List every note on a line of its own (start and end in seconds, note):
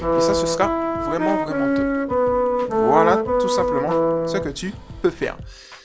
0.00 0.58 E3
0.58 1.17 E4
1.18 1.47 D#4
1.49 2.08 C#4
2.08 2.67 B3
2.69 3.24 A3
3.24 3.84 B3
3.86 4.45 E3